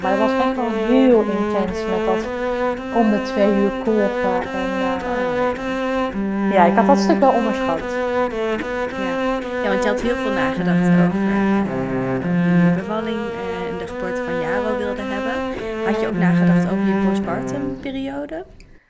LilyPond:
\new Staff \with { instrumentName = "cello" } { \time 4/4 \tempo 4 = 108 c'4 a4 gis4 a4 | b4 c'2 b4 | c'4 b4 c'4 g4~ | g4 c'4 b4 a8 b8 |
c'4 b4 c'4 f4 | g4 c4 f4 ais4~ | ais4 b2 c'4 | a4 f4 g4 c4 | }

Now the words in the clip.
Maar dat was echt wel heel intens met dat om de twee uur kolven. En, oh ja. Ja, ik had dat stuk wel onderschat. Ja. ja, want je had heel veel nagedacht over uh, hoe je je bevalling uh, en de geboorte van Jaro wilde hebben. Had ja. je ook nagedacht over je postpartum periode?